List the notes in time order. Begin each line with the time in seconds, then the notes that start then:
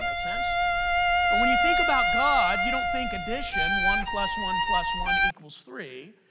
0.00 F5
3.51 G5
4.05 A#5
5.05 G5